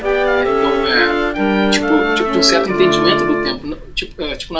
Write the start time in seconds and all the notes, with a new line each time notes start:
0.00 B3 G4 D5 G5
0.26 F5
0.44 C#4 A4 E5
0.90 D4 F4 F5
1.33 G3 D4 A#4 G5
1.79 A3 A4 F5
2.23 C#4 E5
2.46 G4
2.67 D3 A3 F4 D5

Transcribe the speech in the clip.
né? Então, é, tipo, tipo de um certo entendimento do tempo. Tipo, é, tipo não